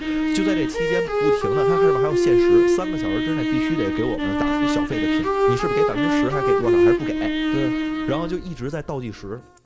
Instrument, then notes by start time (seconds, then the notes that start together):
viola
0.00 D#4
0.74 A#4
1.08 G#4
1.41 G4
2.10 F4
2.80 D#4
4.18 D4
4.91 D#4
5.23 G4
5.58 G#4
5.94 D4
6.30 G4
6.64 F4
6.99 D#4